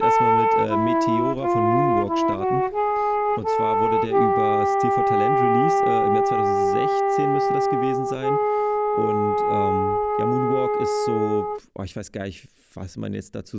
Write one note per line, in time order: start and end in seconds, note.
0.00 0.66 A4
0.66 1.34 E4
1.38 2.05 F4
2.05 2.36 E4
2.36 2.70 F#4
2.71 3.39 G#4
3.42 4.07 A4
4.07 8.16 G4
8.18 11.58 G#4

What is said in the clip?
erstmal mit äh, Meteora von Moonwalk starten. Und zwar wurde der über Steel for Talent released, äh, im Jahr 2016 müsste das gewesen sein. Und ähm, ja, Moonwalk ist so, oh, ich weiß gar nicht, was man jetzt dazu